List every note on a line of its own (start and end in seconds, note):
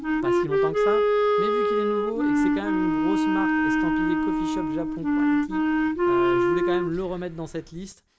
0.00 0.21 D#4
0.21 0.45 F4
0.48 0.71 G4
0.71 2.14 G#4
2.14 2.60 D4
2.60 4.98 D#4
5.00 5.47 D4
5.47 5.94 D#4
5.95 6.90 F4